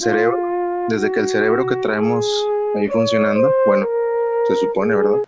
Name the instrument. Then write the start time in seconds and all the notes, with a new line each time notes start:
horn
0.00 F4
0.96 F#4
1.90 G#4
2.88 C#5
3.35 C5
3.81 A#4
4.78 G#4